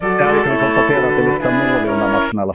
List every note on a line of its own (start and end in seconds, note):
0.00 0.22 F#3
0.00 0.47 F#4
0.00 1.40 A4
0.00 0.46 D5
0.22 0.45 G#3
0.45 0.91 A3
0.45 0.92 E4
0.45 0.91 C#5
0.91 1.40 D3
0.91 1.39 F#4
0.91 1.84 B4
1.39 1.85 D4
1.39 2.32 E4
1.39 1.86 G#4
1.85 2.32 C#4
1.85 2.32 A#4
1.85 2.31 C#5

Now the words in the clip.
Ja, vi kan väl konstatera att det luktar mål i den där matchen i alla